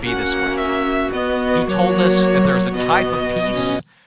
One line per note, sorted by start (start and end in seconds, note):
0.00 1.08 A#3
0.00 1.13 C#4
0.00 3.80 F#4
0.00 0.56 F#5
0.56 1.10 E5
1.12 1.66 B3
1.12 1.66 D#5
1.66 2.74 F#3
1.66 2.71 A#3
1.66 2.73 C#5
2.71 3.80 B2
2.71 3.52 B3
2.71 3.80 D#5
3.54 3.80 C#4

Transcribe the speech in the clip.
be this way. He told us that there is a type of peace